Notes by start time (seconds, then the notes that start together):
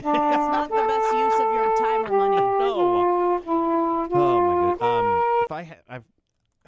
0.00 D4
0.69 A4
2.05 G4
2.71 F4
3.43 E4
4.07 F4
4.79 A#4